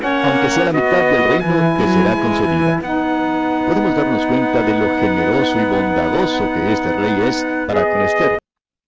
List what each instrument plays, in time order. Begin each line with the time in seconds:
0.00 cello A#3, saxophone C#4, clarinet C#5, trumpet F#5
0.71 cello B3, saxophone F#4, clarinet B4, trumpet D#5
1.39 cello E3, saxophone E4, trumpet G#5
1.77 cello F#3
2.12 cello G#3
2.44 cello E3
2.81 cello B3, saxophone D#4, trumpet F#5
7.68 saxophone G#4, trumpet D#5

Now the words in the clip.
Aunque sea la mitad del reino, te será concedida. Podemos darnos cuenta de lo generoso y bondadoso que este rey es para con Esther.